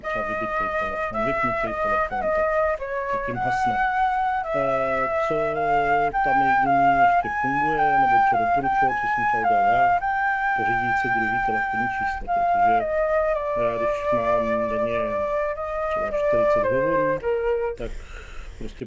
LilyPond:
\new Staff \with { instrumentName = "flute" } { \time 4/4 \tempo 4 = 108 dis''2 e''4 dis''8. fis''16 | dis''4 cis''4 fis''2 | e''2 f''4 g''4 | f''4 gis''4 g''4 f''8 g''8 |
gis''4 f''4 g''2~ | g''2 f''4 dis''4 | d''1 | dis''4 d''4 c''4 ais'4 | }